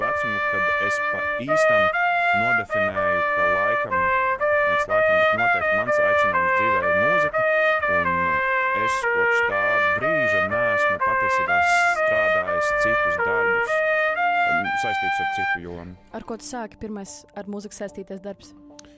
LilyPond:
\new Staff \with { instrumentName = "trumpet" } { \time 4/4 \tempo 4 = 123 d''2. dis''4 | f''4. dis''8 d''2 | c''4 d''4 dis''4 f''8 dis''8 | d''4 c''4 d''4 dis''4 |
d''8 c''2 ais'4 d''8~ | d''8 dis''4 d''4 c''4 f''8~ | f''8 dis''4 d''4. ais'4 | dis''4 f''4 g''2 | }